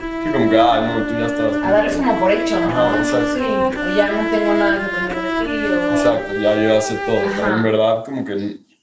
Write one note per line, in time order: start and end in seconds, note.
0.00 0.68 E4
0.68 2.02 D4
2.02 2.70 E4
2.72 3.38 D4
3.38 3.72 C4
3.75 4.07 D4
4.07 4.75 E4
4.76 5.10 F4
5.13 5.45 E4
5.45 6.13 D4
6.13 7.50 G4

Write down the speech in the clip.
Sí, como que, ah, no, tú ya estás. a darles como por hecho, ¿no? Ajá, exacto. Sí, o ya no tengo nada que aprender de ti, o... Exacto, ya yo sé todo, pero en verdad como que